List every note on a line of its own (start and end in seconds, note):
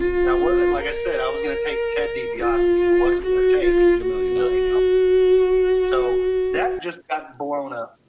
0.00 0.78 F4
0.78 2.38 A#4
2.40 3.20 F4
3.22 3.61 F#4
3.61 4.01 F4
4.01 6.79 F#4